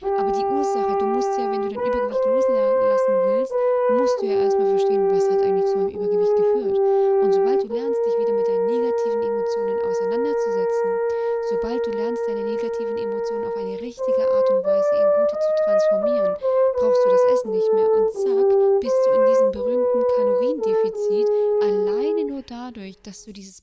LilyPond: \new Staff \with { instrumentName = "horn" } { \time 4/4 \tempo 4 = 86 g'2~ g'8 b'8 c''4~ | c''4 b'4 g'2~ | g'8 gis'4 g'4. ais'4~ | ais'1~ |
ais'1 | c''4 d''4 dis''4 d''8 c''8 | b'4 a'4 g'4 c''4 | b'4. a'8 gis'2 | }